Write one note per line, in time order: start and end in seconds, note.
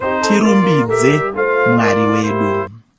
0.00 0.44 C4
0.00 0.43 D#4
0.00 0.21 G4
0.00 0.42 C5
0.21 0.43 A4
0.42 0.87 A#3
0.42 0.88 F4
0.42 1.35 A#4
0.42 0.87 D5
0.87 1.09 A3
0.87 1.34 G4
0.87 1.34 E5
1.11 1.33 G3
1.35 1.80 A3
1.35 2.24 F4
1.35 1.79 C5
1.35 1.78 F5
1.78 2.67 A#3
1.78 2.24 A#4
1.78 2.23 D5
2.23 2.67 E4
2.23 2.67 G4
2.23 2.67 C5